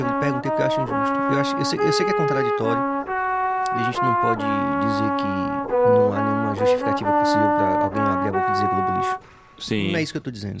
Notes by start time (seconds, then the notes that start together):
0.00 C#4
0.44 D#4
0.89 C#4
1.76 G#4
2.62 C#4
3.06 F#4
3.95 F4
4.37 C#4
5.70 B3
6.12 C#4
6.58 B3
6.79 C#4
7.03 D4
7.91 C#4
8.33 F#4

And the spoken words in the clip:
Eu lhe perguntei porque eu acho injusto. Eu, acho, eu, sei, eu sei que é contraditório. E a gente não pode dizer que não há nenhuma justificativa possível para alguém abrir a boca e dizer Globo lixo. Sim. Não é isso que eu tô dizendo.